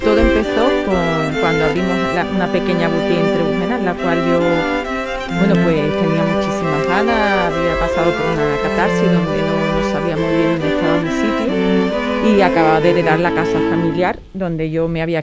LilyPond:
<<
  \new Staff \with { instrumentName = "violin" } { \time 4/4 \tempo 4 = 136 c''4 d''4 e''4 f''4 | e''4 d''2.~ | d''4 e''4 f''4 e''8 f''16 g''16 | f''8 e''8 d''2 e''8 f''8 |
g''4 e''4 f''4 e''4 | d''2. c''4 | d''4 e''4 d''2 | c''4 b'4 a'2 | }
  \new Staff \with { instrumentName = "violin" } { \time 4/4 g'2. a'4 | g'1~ | g'1 | a'4 b'2 c''4 |
d''4 c''4. b'8 c''4~ | c''4 b'2 a'4 | g'8 f'8 e'4 a'4 b'4~ | b'8 a'4 gis'8 e'2 | }
  \new Staff \with { instrumentName = "viola" } { \time 4/4 e'4 d'4 c'2~ | c'4 b2.~ | b4 c'4 d'4 c'4~ | c'4 g'2.~ |
g'2 f'8 g'8 a'4~ | a'4 g'2 e'4 | d'4 c'2 b4 | c'8 e'8 f'8 e'8 cis'2 | }
  \new Staff \with { instrumentName = "cello" } { \time 4/4 c'4 b4 ais4 a8 b8 | c'4 g2.~ | g4 c'4 b4 c'4 | f4 g2 c'4~ |
c'8 b8 c'8 e'8 a4. g8 | f4 g2 a4 | b4 c'4 fis4 gis4 | a4 d8 e8 a,2 | }
>>